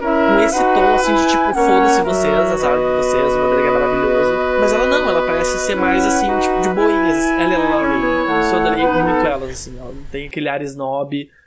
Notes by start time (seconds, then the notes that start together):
0.00 C#4 E4 A#4 E5
0.51 D#4 F#4 B4 F#5
1.02 E4 G#5
1.52 A#3 C#4 C#5 F#5
2.03 F#3 F#4 A#4 E5
2.58 B3 B4 D#5
5.72 C#4 E4 F#5
6.25 D#4 F#4
6.74 E4 G#5
7.54 D#4
7.76 C#4 C#5
7.99 B3
8.25 A3 F#5
8.78 B3 D#4 B4
9.06 A4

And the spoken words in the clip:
com esse tom assim de tipo, foda-se vocês, azar de vocês, o meu drag é maravilhoso. Mas ela não, ela parece ser mais assim, tipo, de boinhas. Assim. Ela é Laurie. Isso eu adorei muito elas, assim. Ela não tem aquele ar snob